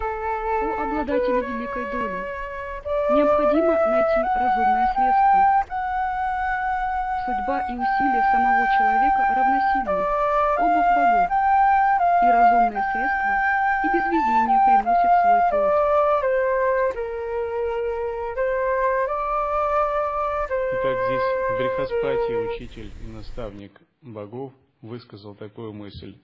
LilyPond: \new Staff \with { instrumentName = "flute" } { \time 4/4 \tempo 4 = 85 a'4. b'8 cis''2 | d''4 e''4 fis''4 g''4 | fis''2. g''4~ | g''2 d''4 f''4 |
g''4 f''4 g''2 | a''8 g''8 f''4 d''4 c''4 | ais'2 c''4 d''4~ | d''4 c''2 ais'4 | }